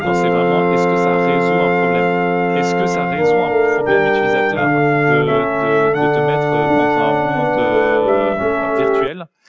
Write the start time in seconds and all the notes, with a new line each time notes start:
0.00 F3 C4 A4 F5
3.15 A#3 D4 A#4
3.50 A3
3.85 G3 G5
4.55 D3 A4 F5
5.25 A3 C#4 E5
5.94 D3 D4 F#5
6.67 D4
7.01 C#4
7.34 B3 B4
7.70 A3
8.04 G3 E5
8.36 A3 C#4
8.42 A4
8.75 G4